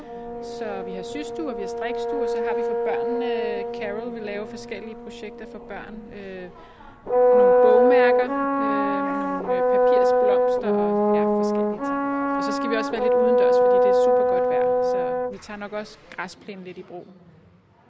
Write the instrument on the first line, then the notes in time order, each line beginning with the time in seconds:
trombone
0.00 A#3
7.08 B3
8.26 C#4
9.45 B3
10.61 G#3
11.77 C#4
12.97 B3